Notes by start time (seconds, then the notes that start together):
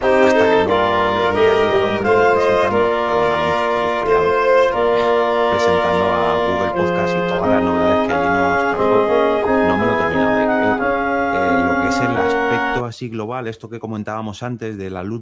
0.01 C4 D#4 G4 C5
0.34 A4
0.67 A#3 F4 A#4 D5
1.33 A3 G4 D#5
1.71 G3
2.02 A3 F4 C5 F5
2.35 D#5
2.69 A#3 A#4 D5
4.03 A3 C5
4.71 A#3 A#4 D5
6.73 F3 G#4 C5
7.42 C4 D#4 D#5
8.08 C#4 F5
8.75 G#3 C4 D#5
9.08 A#3 C#4
9.45 C4 D#4 G#5
9.78 B3 E4
10.12 C4 D#4
10.46 F#5
10.78 C#4 F5
11.46 C4
12.13 A#3 A#4 F#5